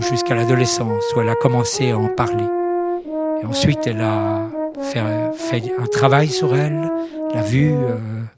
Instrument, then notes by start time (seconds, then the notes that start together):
horn
0.00 F4
0.86 A#4
1.74 G#4
1.95 F#4
2.16 F4
3.04 D#4
3.46 C#4
3.69 D#4
3.88 E4
4.50 D#4
4.74 C#4
4.99 D#4
5.38 E4
5.62 F#4
5.82 G#4
6.26 F#4
6.66 E4
7.10 D#4
7.56 B3